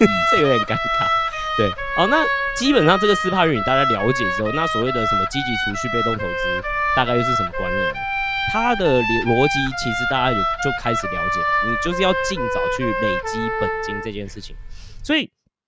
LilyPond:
\new Staff \with { instrumentName = "oboe" } { \time 4/4 \tempo 4 = 136 e''4 dis''8 e''4. dis''4 | cis''2 dis''2 | e''4 cis''4 dis''4 e''4 | fis''4 e''4 c''4 d''4 |
e''4 c''4 g''2 | a''4 g''4 f''4 e''4 | f''8 e''8 d''2 c''4 | b'4 c''4 a'2 | }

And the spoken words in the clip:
这有点尴尬，对哦。那基本上这个四帕运，大家了解之后，那所谓的什么积极储蓄、被动投资，大概又是什么观念呢？它的逻逻辑其实大家有就开始了解嘛。你就是要尽早去累积本金这件事情。所以